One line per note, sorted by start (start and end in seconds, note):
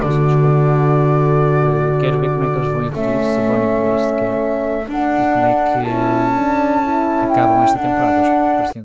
0.00 2.93 D3
0.00 2.91 F#4
0.00 8.73 A4
0.00 2.90 D5
2.91 4.87 A3
2.91 4.85 C#4
2.91 4.88 E5
4.86 5.83 D4
4.86 5.84 D4
4.86 5.82 F#5
5.82 7.75 C#4
5.82 6.32 E4
5.82 7.27 A5
6.35 6.82 D4
6.82 7.75 E4
7.28 7.75 G5
7.75 8.72 D4
7.75 8.72 F#5